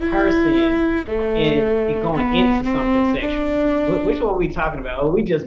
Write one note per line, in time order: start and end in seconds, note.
0.00 1.05 E4
1.07 2.12 A3
2.15 2.63 B3
2.63 3.16 C4
3.21 4.26 D4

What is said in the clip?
person and it going into something sexual? Which one are we talking about? Or are we just